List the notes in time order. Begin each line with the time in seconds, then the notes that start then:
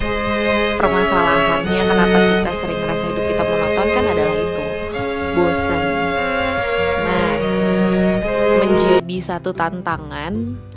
0.00 G#3 G#4 C5 D#5
0.81 C#4 C#5 E5
1.63 F#3 A4 D#5 F#5
2.44 G#4 C5 D#5
2.51 G#3
4.91 C#4 C#5 F5
6.16 C4
6.56 A#3 A#4
7.00 G#3
7.39 F#3 D#5
8.21 G#3 G#4 C5
8.63 F#4 A#4